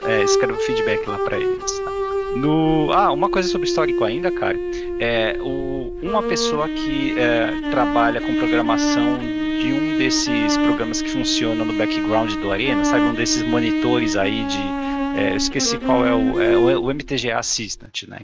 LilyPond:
\new Staff \with { instrumentName = "viola" } { \time 4/4 \tempo 4 = 114 g'4 a'4 g'8 fis'8 g'4~ | g'4 f'2.~ | f'2.~ f'8 ais8~ | ais8 dis'2 d'4 dis'8~ |
dis'8 d'4 dis'2 d'8~ | d'8 dis'2.~ dis'8 | d'4 dis'2 cis'4~ | cis'4. c'16 ais16 c'4 f'4 | }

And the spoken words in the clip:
é, escreve o feedback lá para eles. Tá? No, ah, uma coisa sobre histórico ainda, cara. É, o, uma pessoa que é, trabalha com programação de um desses programas que funcionam no background do Arena, sabe? Um desses monitores aí de. É, eu esqueci qual é o, é, o, MTGA Assistant, né?